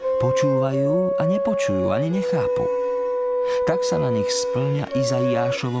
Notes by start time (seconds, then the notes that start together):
0.00 C5
0.69 C#5
2.11 B4
4.88 C#5